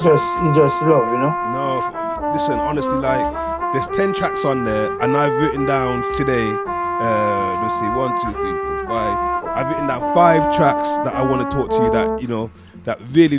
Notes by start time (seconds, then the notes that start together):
0.00 F4
1.93 E4
2.20 D4
2.76 C4
3.05 D4
3.32 E4
3.59 F4
3.88 G4
4.99 A4
5.56 G4
6.66 F4
8.34 G4
8.87 F4
9.44 E4
9.98 D4
11.12 C#4
11.66 A3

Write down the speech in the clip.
just it's just love, you know. No, listen, honestly, like there's ten tracks on there, and I've written down today. Uh, let's see, one, two, three, four, five. I've written down five tracks that I want to talk to you that you know that really,